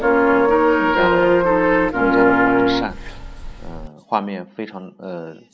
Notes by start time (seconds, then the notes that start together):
0.00 A#3 C#4 F4 C#5
0.47 D#4 A#4
0.94 F3 F4 C5
1.44 D#4 A4
1.92 A#2 C#4 F4 A#4